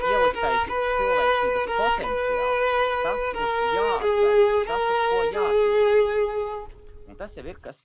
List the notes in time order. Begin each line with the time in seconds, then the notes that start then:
0.00 B4
0.34 A#4
0.68 B4
1.67 A#4
2.02 B4
3.33 A#4
4.01 G#4
4.66 A#4
5.32 G#4